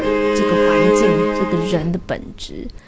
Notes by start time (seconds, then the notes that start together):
0.00 G#3 D#4 G#4 C5